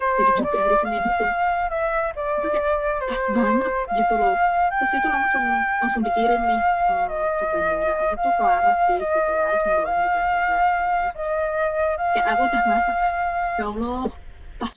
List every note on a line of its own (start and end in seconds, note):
0.00 0.42 C5
0.43 0.84 D5
0.84 1.69 F5
1.69 2.12 E5
2.15 3.00 D5
3.00 3.86 C5
3.86 4.70 F5
4.70 5.99 G5
6.02 7.08 F5
7.08 8.15 D#5
8.16 8.99 F5
8.99 9.85 D#5
9.85 11.13 F5
11.14 11.97 D#5
11.97 13.68 F5